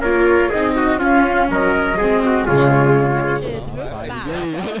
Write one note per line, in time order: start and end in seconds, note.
0.00 0.51 A#3
0.00 0.52 F4
0.00 0.48 A#4
0.00 0.51 C#5
0.48 1.01 C4
0.48 0.98 D#4
0.48 0.73 G#4
0.48 1.00 D#5
0.75 0.99 F#4
0.98 1.96 C#4
0.98 1.49 C#4
0.98 1.48 F4
0.98 1.50 F5
1.49 1.97 F#3
1.49 1.97 A#4
1.49 2.47 D#5
1.97 2.46 G#3
1.97 2.47 C4
1.97 2.21 G#4
2.25 2.46 F#4
2.46 3.45 C#3
2.46 3.45 G#3
2.46 3.43 F4
2.46 3.44 C#5